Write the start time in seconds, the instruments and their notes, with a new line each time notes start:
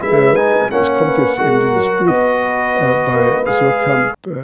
0.00 tuba G#3, trombone E4, horn B4, trumpet E5
0.35 trombone D#4, trumpet G#5
0.70 tuba A#3, trombone C#4, horn C#5, trumpet F#5
1.05 horn B4
1.37 tuba G#3, trombone F#4, horn A#4
1.73 tuba F#3
2.06 tuba B3, horn B4, trumpet D#5
3.12 tuba A#3
3.45 tuba G#3, trombone G#4, trumpet F5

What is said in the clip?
äh, es kommt jetzt eben dieses Buch äh, bei Surkamp